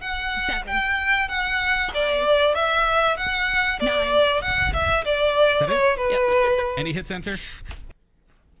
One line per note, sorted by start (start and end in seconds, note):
0.00 0.62 F#5
0.66 1.28 G5
1.28 1.91 F#5
1.94 2.54 D5
2.54 3.16 E5
3.16 3.79 F#5
3.79 4.41 D5
4.41 4.72 F#5
4.73 5.04 E5
5.05 5.67 D5
5.67 5.97 C#5
5.97 6.90 B4